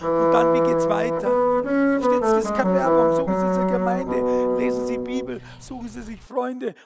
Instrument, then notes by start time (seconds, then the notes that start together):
bassoon
0.00 E3
1.22 B3
1.63 C#4
2.00 B3
2.20 A3
2.44 G#3
2.62 F#3
2.82 E3
3.26 F#3
4.04 B2